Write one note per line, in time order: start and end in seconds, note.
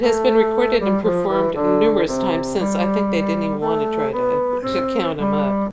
0.02 0.79 A3
0.80 1.03 G3
1.03 1.27 F3
1.27 1.53 E3
1.54 2.05 D3
2.05 2.57 C3
2.59 3.60 G3
3.60 4.11 A3
4.11 4.61 B3
4.61 5.13 C4
5.19 5.70 G3